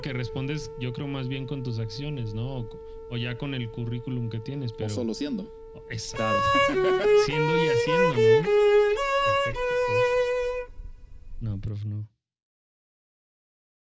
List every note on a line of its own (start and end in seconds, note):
0.00 6.16 A4
6.16 6.72 C#5
6.73 7.01 F#4
7.01 7.29 G#4
7.31 7.86 A#4
7.86 8.14 B4
8.15 8.43 A4
8.45 8.96 G#4
8.96 9.52 C#5
9.54 10.66 B4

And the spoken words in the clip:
Que respondes yo creo más bien con tus acciones, ¿no? O ya con el currículum que tienes, pero... O solo siendo. Exacto. Claro. Siendo y haciendo, ¿no? Perfecto, prof. No, prof, no.